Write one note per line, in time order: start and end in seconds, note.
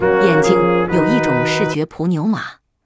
0.00 0.40 F#3
0.00 0.88 A#3
0.00 0.88 C#4
0.00 0.43 F#4
0.43 0.89 F3
0.43 0.87 G#4
0.88 1.74 D#3
0.88 1.74 D#4
0.88 1.74 F#4
0.88 1.74 B4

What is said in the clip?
眼睛有一种视觉普牛马，